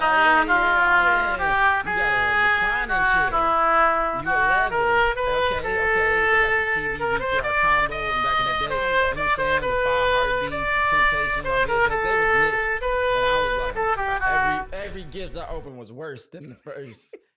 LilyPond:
\new Staff \with { instrumentName = "oboe" } { \time 4/4 \tempo 4 = 131 dis'4 f'2 g'4 | gis'2~ gis'16 fis'4 e'8.~ | e'4~ e'16 fis'4 ais'4 b'8.~ | b'16 a'2. ais'8 c''16~ |
c''16 d''4 dis''4.~ dis''16 c''4 | d''8 c''8 b'2 d''4~ | d''4 c''8 ais'8 a'2 | b'2 a'8 g'8 fis'4 | }